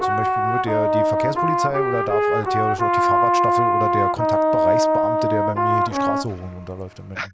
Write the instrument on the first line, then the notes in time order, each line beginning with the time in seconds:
trombone
0.00 F#4
0.66 D#4
1.35 F4
1.73 G4
2.09 G#4
2.45 F#4
2.79 F4
4.17 D#4
5.56 F4
5.91 C#4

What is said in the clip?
Zum Beispiel nur der, die Verkehrspolizei oder darf also theoretisch auch die Fahrradstaffel oder der Kontaktbereichsbeamte, der bei mir die Straße hoch und runter läuft?